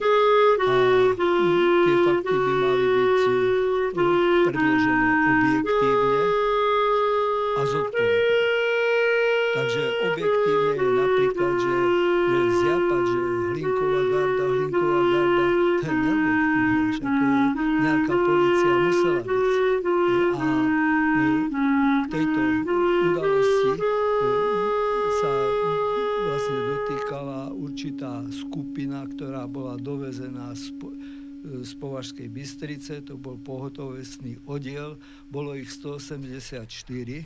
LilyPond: \new Staff \with { instrumentName = "clarinet" } { \time 4/4 \tempo 4 = 53 gis'8 fis'8 f'4 fis'4. f'8 | dis'4 gis'2 ais'4~ | ais'4 gis'8 fis'8 f'2 | fis'4 f'4 dis'4 cis'8 dis'8 |
f'4 fis'8 f'8 dis'4 cis'8 dis'8 | f'8 g'8 gis'2. | cis'1~ | cis'1 | }